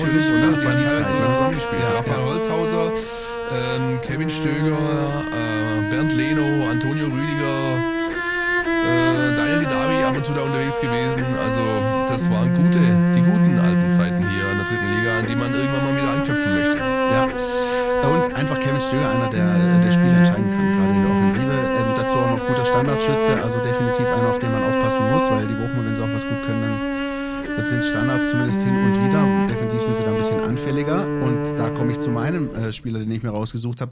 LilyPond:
\new Staff \with { instrumentName = "cello" } { \time 4/4 \tempo 4 = 59 dis'8 d'8 c'8 ais8 a4 ais4 | dis4 dis'2 e'4 | f'8 e'8 d'8 c'8 ais4 c'4 | f2 f'4 cis'4 |
d'8 c'8 b4 c'4 f4 | g4 c'4 b8 a8 b4 | c'4 cis'2 d'4 | g4 a4 d2 | }